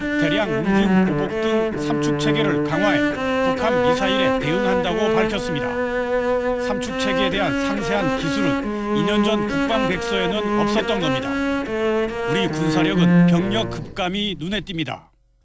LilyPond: \new Staff \with { instrumentName = "cello" } { \time 4/4 \tempo 4 = 139 d'4 a8 g8 fis8 d8 a4 | d2~ d16 d'4 c'8.~ | c'16 b4 c'4 b4 a8.~ | a16 b2.~ b8. |
c'4 cis'4 ais8 c'8 cis'4 | gis2 cis'8 c'8 ais4 | gis4 ais8 c'8 cis'4 a4 | ais4 dis4 f4 ais,4 | }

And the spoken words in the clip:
대량 응징 보복 등 삼축 체계를 강화해 북한 미사일에 대응한다고 밝혔습니다. 삼축 체계에 대한 상세한 기술은 2년 전 국방 백서에는 없었던 겁니다. 우리 군사력은 병력 급감이 눈에 띕니다.